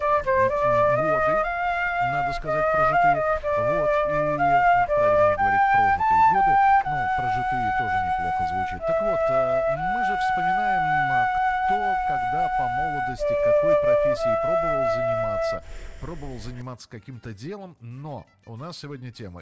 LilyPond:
\new Staff \with { instrumentName = "flute" } { \time 4/4 \tempo 4 = 123 d''8 c''8 d''4 dis''4 f''4~ | f''4 dis''4 f''8 dis''8 d''4~ | d''4 f''4 d''4 g''4~ | g''16 a''8. g''4 fis''2~ |
fis''2 e''2 | fis''1~ | fis''2. d''4~ | d''4 e''2. | }